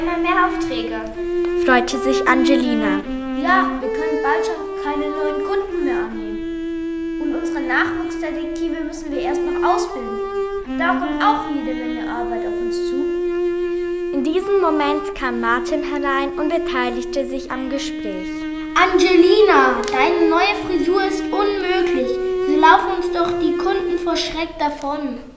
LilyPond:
\new Staff \with { instrumentName = "viola" } { \time 4/4 \tempo 4 = 79 e'4. f'4 g'8 e'8 d'8 | c'4 a'4 g'4. f'8 | e'1 | f'4 g'4 c'8 d'8 dis'4 |
f'2. g'4 | f'2. dis'4~ | dis'4 f'8 g'8 gis'4 dis'4~ | dis'8 f'8 fis'4 f'2 | }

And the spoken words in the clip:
immer mehr Aufträge, freute sich Angelina. Ja, wir können bald schon keine neuen Kunden mehr annehmen. Und unsere Nachwuchsdetektive müssen wir erst noch ausbilden. Da kommt auch jede Menge Arbeit auf uns zu. In diesem Moment kam Martin herein und beteiligte sich am Gespräch. Angelina, deine neue Frisur ist unmöglich. So laufen uns doch die Kunden vor Schreck davon.